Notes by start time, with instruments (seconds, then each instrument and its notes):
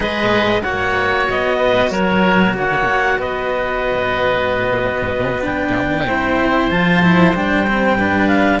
0.00 cello G#3 G#4, oboe B4, clarinet D#5
0.62 cello A#3 F#4, oboe C#5, clarinet F#5
1.30 cello B3, clarinet D#5
1.57 oboe B4
1.91 cello F#3, oboe A#4, clarinet C#5
2.53 cello A#3, oboe C#5, clarinet F#5
3.17 cello B3, oboe B4, clarinet D#5
5.41 cello D4, clarinet G5
6.06 cello C4 E4, oboe C5
6.70 cello F3 F4, clarinet A5
7.02 cello E4
7.34 cello G3 D4, clarinet G5
7.67 cello C4
7.98 cello D4, oboe B4
8.27 clarinet F5